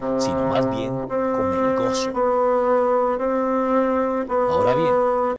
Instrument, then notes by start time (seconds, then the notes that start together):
bassoon
0.00 C3
1.09 C4
2.13 B3
3.18 C4
4.28 B3